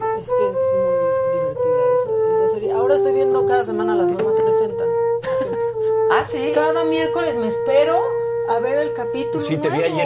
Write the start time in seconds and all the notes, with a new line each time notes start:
0.00 A4
0.28 B4
0.53 C5
1.55 B4
2.06 A4
2.61 G4
3.66 F4
4.17 A4
4.69 A#4
5.23 C5
5.47 A#4
5.72 A4
6.28 A#4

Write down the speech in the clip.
Es que es muy divertida esa, esa serie. Ahora estoy viendo cada semana las mamás presentan. por ejemplo. Ah, sí. Cada miércoles me espero a ver el capítulo Sí, te vi nuevo.